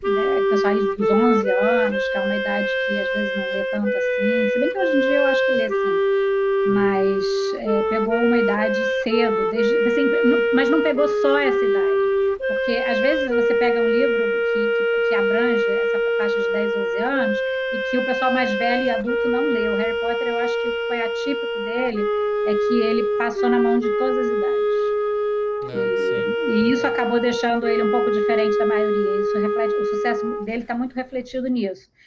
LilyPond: \new Staff \with { instrumentName = "clarinet" } { \time 4/4 \tempo 4 = 63 g'4 a'8 b'8 c''2 | b'4 c''4 g'2 | a'8 ais'8 c''8 a'8 ais'4. gis'8 | g'4 c''4 ais'2~ |
ais'2 c''2 | ais'2. gis'4~ | gis'8 g'8 gis'2 ais'4~ | ais'4 gis'2. | }